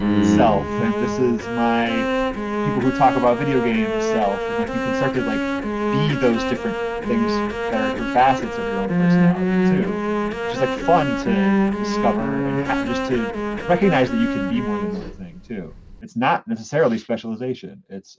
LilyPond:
\new Staff \with { instrumentName = "cello" } { \time 4/4 \tempo 4 = 128 gis,4 gis2 ais4 | c'4 gis4 cis'4 ais4 | a4 ais4 c'4 cis'4 | gis4 cis'8 c'8 ais4 gis4 |
ais8 c'8 cis'8 c'8 ais4 f4 | fis4 gis4 ais8 c'8 cis'4 | g4 gis4 cis4 cis'8 c'8 | ais8 gis8 ais8 c'8 cis'4 gis4 | }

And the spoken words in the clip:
self Mm, and this is my people who talk about video games self and like you can start to like be those different things that are different facets of your own personality too which is like fun to discover and ha- just to recognize that you can be more than one thing too it's not necessarily specialization it's